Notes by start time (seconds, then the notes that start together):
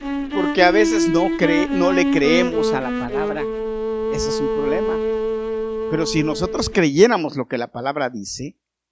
0.01 C#4
0.31 D4
0.56 E4
1.40 D4
1.67 C#4
2.22 B3
2.52 A3
2.82 B3
3.09 G#3
3.36 A3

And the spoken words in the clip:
Porque a veces no, cree, no le creemos a la palabra. Ese es un problema. Pero si nosotros creyéramos lo que la palabra dice,